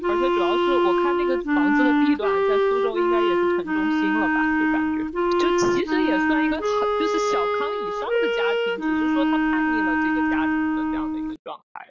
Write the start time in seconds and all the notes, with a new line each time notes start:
0.00 F4
1.44 D4
2.20 G4
2.92 F4
3.64 D#4
5.13 F4
5.84 D#4
6.59 G#4
8.06 A#4
8.78 D#4